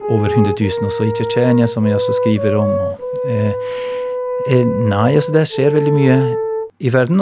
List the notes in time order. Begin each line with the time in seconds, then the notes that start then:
0.00 G#4
0.60 A#4
1.81 B4
2.35 C#5
2.98 B4
5.50 A4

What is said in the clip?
Over 100 000 også i Tsjetsjenia, som jeg også skriver om. Eh, eh, nei, altså det skjer veldig mye i verden.